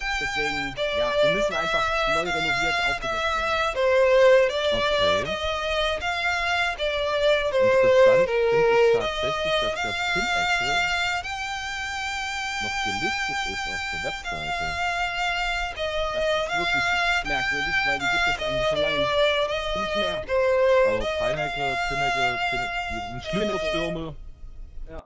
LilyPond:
\new Staff \with { instrumentName = "violin" } { \time 4/4 \tempo 4 = 80 g''4 d''4 e''4 f''4 | e''4 c''4 d''4 dis''4 | f''4 d''4 c''4 ais'4 | dis''4 f''2 g''4~ |
g''2. f''4~ | f''4 dis''4 f''4 g''4 | f''8 dis''8 d''4 dis''4 c''4 | dis''8 f''2~ f''8 dis''4 | }